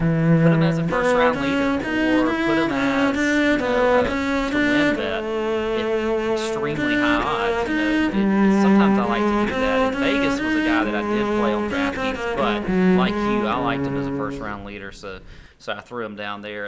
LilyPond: \new Staff \with { instrumentName = "cello" } { \time 4/4 \tempo 4 = 133 e2 b4 cis'4 | dis'4 e'4 cis'4 d'4 | b4 cis'4 d'4 a4~ | a2. d'4 |
ais4 dis'4 g2 | gis4 c'4 cis'4 dis'4 | gis2 cis'8 c'8 ais8 gis8 | fis4 gis4 cis2 | }